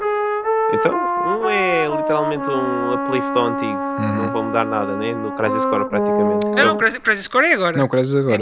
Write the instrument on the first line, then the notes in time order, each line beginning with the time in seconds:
trombone
0.00 G#4
0.44 A4
0.91 F4
1.42 F#4
1.89 D#4
2.35 C#4
5.44 C4
5.90 G#3